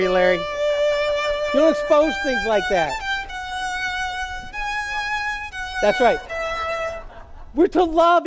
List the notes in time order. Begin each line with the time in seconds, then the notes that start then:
0.00 D5
2.00 G5
2.52 F#5
2.74 G5
2.89 A5
3.00 G5
3.29 F#5
4.52 G#5
5.51 F#5
6.29 E5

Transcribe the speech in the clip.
you, Larry. You don't expose things like that. I got a jar of honey in the car. That's right. We're to love